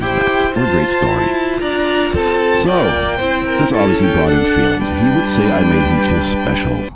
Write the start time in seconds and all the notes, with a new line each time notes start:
0.00 E4 G4 C5 G5
0.52 F4 A5
1.08 E4
1.60 D4 D5 A#5
2.13 C4 A4 A5
2.66 A#3 D5 G5
3.16 C4 E4 C5
3.45 A#4
3.72 C#4 A4 A5
4.01 G5
4.25 D4 F#5
4.77 G3 B4 G5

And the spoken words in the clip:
is that? What a great story. So, this obviously brought in feelings. He would say I made him feel special